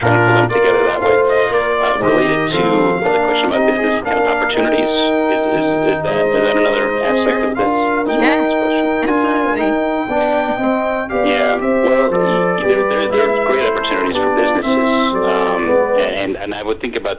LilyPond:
<<
  \new Staff \with { instrumentName = "trumpet" } { \time 4/4 \tempo 4 = 119 ais'4 d''4 f''8 dis''8 d''4 | dis''4 f''2 dis''4 | f''4 g''2. | dis''2. f''4 |
g''2 gis''4 g''4~ | g''2 f''4 e''4 | d''2 e''4 c''4 | d''4 e''4 d''2 | }
  \new Staff \with { instrumentName = "horn" } { \time 4/4 f'4 ais'4 c''4 ais'8 d''8 | c''8 ais'8 a'4 ais'4 g'8 dis'8 | ais'1 | c''2. ais'4~ |
ais'1 | d''4 dis''4 d''4 c''4~ | c''4 b'2 a'4 | g'8 f'8 e'4 a'4 b'4 | }
  \new Staff \with { instrumentName = "trombone" } { \time 4/4 d'4 f'2. | g'4 c'4 d'4 dis'8 gis'8 | d'4 dis'2.~ | dis'2 gis'4 f'4 |
dis'2 f'4 dis'4 | d'4 c'4 g'2 | a'4 g'4 e'2 | d'4 c'2 b4 | }
  \new Staff \with { instrumentName = "tuba" } { \time 4/4 ais,4 ais4 a4 ais4 | dis4 f4 ais4 c'4 | ais4 dis'2 dis4 | gis2 c'4 d'4 |
dis'2 d'4 dis'4 | b4 c'4 b4 c'4 | f4 g4 gis4 a4 | b4 c'4 fis4 gis4 | }
>>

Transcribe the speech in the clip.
trying to pull them together that way. Uh, related to uh, the question about business kind of opportunities, is, is, is that is that another aspect sure. of this as yeah, well? This question, absolutely. Yeah, well, there, there there's great opportunities for businesses, um, and and I would think about